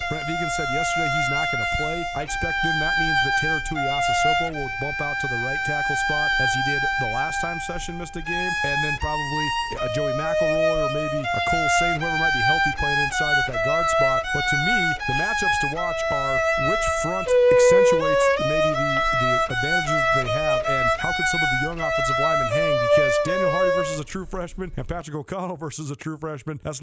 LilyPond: \new Staff \with { instrumentName = "violin" } { \time 4/4 \tempo 4 = 80 f''2. g''4~ | g''4 f''4 g''2~ | g''2. gis''4 | ais''4 dis''2 f''4 |
g''4 gis''8 fis''8 e''4 fis''4 | gis''4 e''2 b'4 | cis''8 dis''8 e''4 fis''8 e''8 dis''8 e''8 | fis''4 e''4 d''4 cis''4 | }